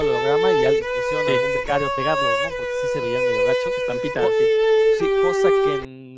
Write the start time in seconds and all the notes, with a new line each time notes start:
0.00 A4
0.81 B4
1.67 C#5
2.49 B4
4.16 A4
4.99 G4